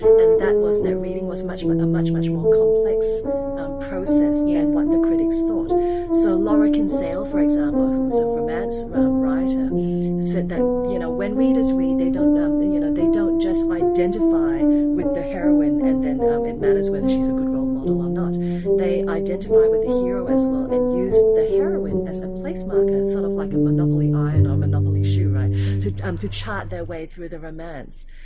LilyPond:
\new Staff \with { instrumentName = "tuba" } { \time 4/4 \tempo 4 = 74 a8 gis8 fis4 e4 a4 | cis'4 d'4 e'4 f'8 e'8 | d'8 cis'8 d'8 c'8 ais4 c'4 | f4 b4 c'4 d'4 |
e'4 f'8 e'8 d'8 cis'8 d'8 c'8 | ais8 g8 c'4 f4 g4 | a8 b8 c'8 b8 a8 g8 fis4 | g4 d4 g,2 | }